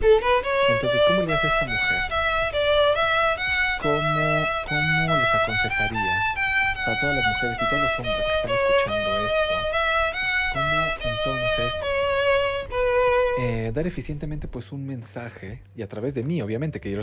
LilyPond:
\new Staff \with { instrumentName = "violin" } { \time 4/4 \tempo 4 = 142 a'8 b'8 cis''4 d''4 e''4 | fis''4 e''4 d''4 e''4 | fis''4 e''2 fis''4 | e''4 fis''8 g''8 a''4 g''4 |
fis''2 e''4 dis''4 | cis''4 dis''2 e''4 | fis''4 e''4 dis''2 | cis''2 b'2 | }